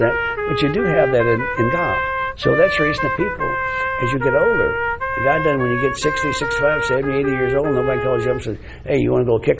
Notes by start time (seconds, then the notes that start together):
0.00 A#4
0.36 G#4
0.77 G4
1.18 C5
1.38 B4
1.56 C5
2.42 D5
2.97 C5
3.18 B4
3.39 C5
4.20 A#4
4.99 C5
5.58 C#5
6.02 C5
6.40 A#4
7.02 G#4
7.22 G4
7.64 G#4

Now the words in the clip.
in that. But you do have that in, in golf. So that's the reason that people, as you get older, guy done when you get 60, 65, 70, 80 years old, nobody calls you up and says, hey, you want to go kick